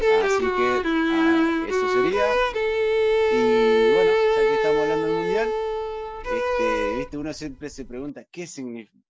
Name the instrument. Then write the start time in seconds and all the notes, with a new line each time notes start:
violin
0.00 A4
0.21 G4
0.41 F#4
0.84 E4
1.69 F#4
2.13 B4
2.53 A4
6.24 B4